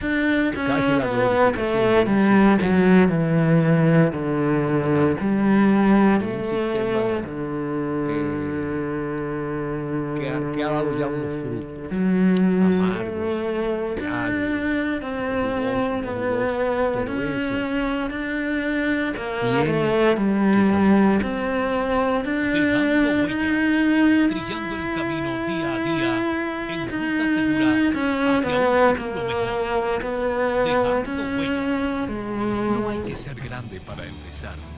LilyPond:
\new Staff \with { instrumentName = "cello" } { \time 4/4 \tempo 4 = 58 d'8 cis'8 b8 a8 g8 fis8 e4 | d4 g4 a4 d4~ | d2.~ d8 fis8~ | fis8 a4 d'4 c'4 b8~ |
b8 cis'4 d'4 ais8 a8 g8~ | g8 c'4 d'4 dis'4 e'8~ | e'2 dis'4 cis'8 b8 | ais4 b4 cis'4 gis4 | }